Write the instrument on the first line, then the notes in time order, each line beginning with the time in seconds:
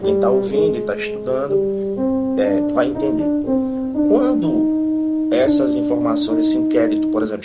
tuba
0.01 G3
0.51 G#3
1.48 G3
1.96 C4
2.44 D4
2.95 D#4
3.19 D4
3.46 C4
3.94 D4
4.42 D#4
5.43 D4
6.26 D#4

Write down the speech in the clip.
quem está ouvindo e está estudando, é, vai entender. Quando essas informações, esse inquérito, por exemplo,